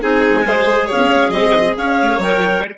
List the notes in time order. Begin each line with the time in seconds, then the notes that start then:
0.00 C4 D#4 G#4 G#5
0.44 G#3 G#4 C5
0.86 C#4 C#5 F5
1.30 C4 D#5
1.77 C#4 C#5 F5
2.18 F#3 A#4 G5